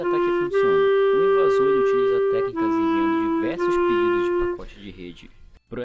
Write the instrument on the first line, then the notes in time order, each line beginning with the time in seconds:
clarinet
0.00 F4
0.50 G4
2.52 E4
3.55 F4